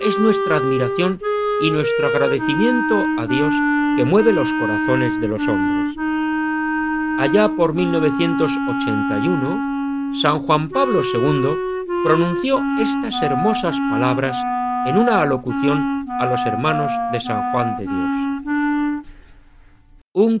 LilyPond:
\new Staff \with { instrumentName = "clarinet" } { \time 4/4 \tempo 4 = 101 g'2 gis'4 ais'4 | dis'4. d'4. dis'4~ | dis'4 d'4 dis'2~ | dis'4 cis'2.~ |
cis'2 fis'2 | f'4 cis'4 b4 cis'4 | b2 cis'4 b4 | ais4 b4 cis'4 d'4 | }